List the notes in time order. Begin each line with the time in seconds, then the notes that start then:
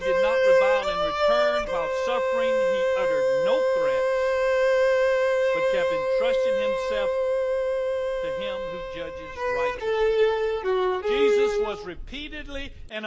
0.00 C5
0.83 D5
1.67 C5
9.35 B4
9.80 A4
10.63 F#4
11.02 G#4